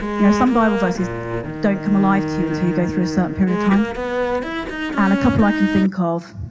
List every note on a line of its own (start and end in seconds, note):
0.00 0.47 G#3
0.47 0.95 A#3
0.96 1.44 A#2
1.44 3.47 D#3
3.47 3.71 G#3
3.74 3.95 A#3
3.95 4.42 B3
4.42 4.66 E4
4.69 4.93 D#4
4.93 5.39 C#4
5.39 5.86 D#4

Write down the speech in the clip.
You know, some Bible verses don't come alive to you until you go through a certain period of time. And a couple I can think of